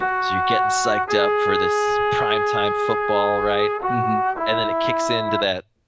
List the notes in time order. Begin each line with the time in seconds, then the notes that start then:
0.00 F#4
1.08 G#4
3.82 F#4
4.36 E4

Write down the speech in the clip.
so you're getting psyched up for this primetime football, right? hmm and then it kicks into that